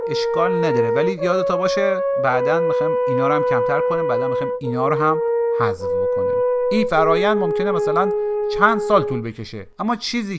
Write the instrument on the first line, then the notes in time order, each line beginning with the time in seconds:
horn
0.00 A#4
1.17 C#5
2.30 B4
4.63 A#4
5.79 B4
6.94 G#4